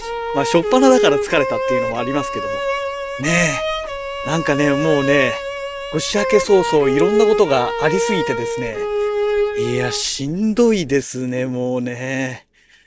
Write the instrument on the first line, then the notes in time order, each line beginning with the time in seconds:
violin
0.00 A#4
0.62 G#4
1.29 C5
1.95 C#5
3.23 D#5
3.87 C#5
6.13 C5
6.47 A#4
6.81 G#4
7.43 A#4
8.72 G#4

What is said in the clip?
まあ、しょっぱなだから疲れたっていうのもありますけども。ねえ。なんかね、もうね、年明け早々いろんなことがありすぎてですね。いや、しんどいですね、もうね。